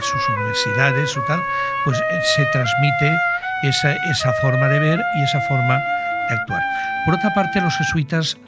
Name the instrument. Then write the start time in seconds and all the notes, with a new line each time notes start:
trumpet
0.00 C#5
0.36 B4
1.14 C#5
1.90 D#5
2.63 F5
3.41 F#5
4.19 D#5
4.95 F5
6.48 G5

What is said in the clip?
sus universidades, su tal, pues eh, se transmite esa, esa forma de ver y esa forma de actuar. Por otra parte, los jesuitas,